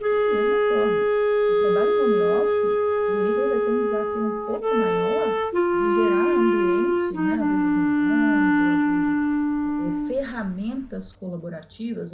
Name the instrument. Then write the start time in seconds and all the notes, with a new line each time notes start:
clarinet
0.00 G#4
4.60 A4
5.52 F4
7.13 D#4
7.37 D4